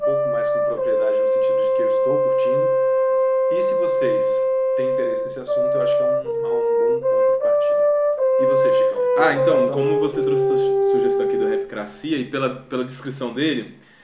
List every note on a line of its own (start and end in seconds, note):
0.00 0.77 D5
0.77 5.44 C5
5.46 6.24 D5
6.24 7.02 A#4
7.02 7.40 C5
7.40 8.17 D5
8.17 8.94 C5
8.94 9.33 B4
9.35 9.72 C5
9.72 10.11 G#4
10.13 11.68 G4